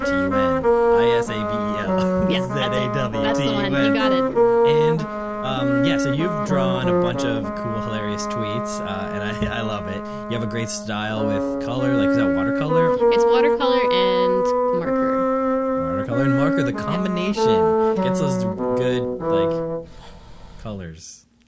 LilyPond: \new Staff \with { instrumentName = "bassoon" } { \time 4/4 \tempo 4 = 97 cis'8 c'8 ais4 gis4 fis4 | gis4 cis4 cis'8 c'8 ais4 | gis4 cis'4 gis8 fis8 f8 cis8 | gis1~ |
gis2 cis4 cis'4~ | cis'8 b8 ais4 b2 | c'2 cis'4 gis4 | a4 fis4 b,4 e4 | }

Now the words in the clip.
T U N, I S A B E L, Yeah, Z that's A. W That's T the one. You got it. And um, yeah, so you've drawn a bunch of cool, hilarious tweets, uh, and I, I love it. You have a great style with color, like is that watercolor? It's watercolor and marker. Watercolor and marker, the combination gets those good like colors.